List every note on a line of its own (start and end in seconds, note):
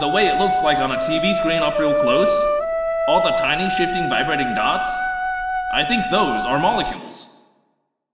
0.00 0.87 F#5
0.87 1.73 E5
1.73 2.60 D5
2.60 3.46 E5
3.46 6.94 F#5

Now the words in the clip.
the way it looks like on a TV screen up real close, all the tiny shifting vibrating dots, I think those are molecules.